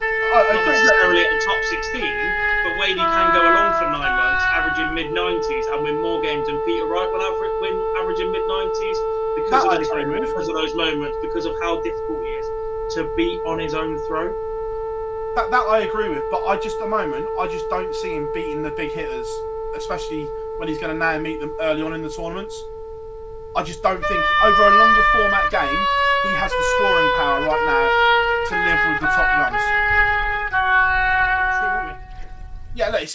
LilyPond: \new Staff \with { instrumentName = "oboe" } { \time 4/4 \tempo 4 = 60 a'2 gis'4 e'4 | fis'4 a'2.~ | a'1~ | a'1~ |
a'1~ | a'1 | d''4. cis''4 b'4 ais'8~ | ais'8 gis'8 fis'8 gis'4 fis'4. | }